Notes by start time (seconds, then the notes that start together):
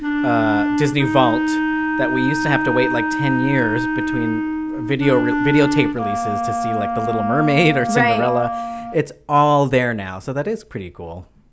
0.00 D4
0.95 D#4
4.97 D4
5.95 A#3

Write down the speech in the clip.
uh, Disney Vault that we used to have to wait like 10 years between video re- videotape releases to see like The Little Mermaid or Cinderella. It's all there now, so that is pretty cool.